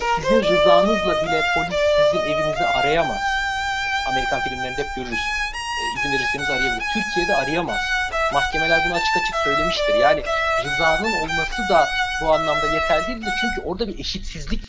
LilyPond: \new Staff \with { instrumentName = "violin" } { \time 4/4 \tempo 4 = 141 ais'8 c''8 d''4 dis''4 f''4 | d''4 dis''4 f''4 g''4~ | g''1 | gis''4 ais''4 gis''4 fis''4 |
gis''2 fis''4 e''8 fis''8 | g''4 a''4 e''4 d''4 | e''4 fis''4 a''8 g''8 fis''4~ | fis''4 e''2 fis''4 | }